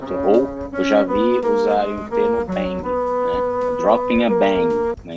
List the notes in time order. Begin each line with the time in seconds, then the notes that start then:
0.00 C#3
0.72 C#4
1.07 B3
1.42 A#3
1.76 G#3
2.10 A#3
2.47 F#3
2.82 B3
4.27 A#3